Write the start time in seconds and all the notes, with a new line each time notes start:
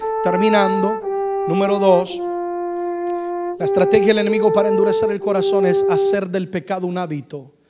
0.00 A4
1.02 G4
2.08 F4
3.58 G4
4.13 A4
5.19 G4